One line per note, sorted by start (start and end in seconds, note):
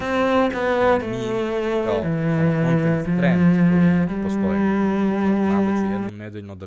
0.00 0.50 C4
0.53 1.00 B3
1.00 2.02 A3
2.02 3.04 E3
3.06 4.07 F3
4.07 6.09 G3